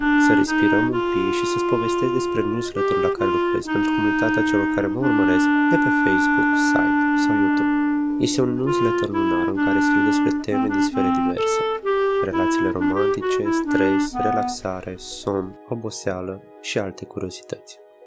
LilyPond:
\new Staff \with { instrumentName = "clarinet" } { \time 4/4 \tempo 4 = 132 d'4 dis'4 f'2~ | f'2 g'4 f'4 | dis'2. d'4~ | d'1~ |
d'2. f'4 | e'4 d'2 c'8 d'8 | c'4 a'4 g'4 e'4 | d'8 g'8 fis'8 e'8 d'4 b4 | }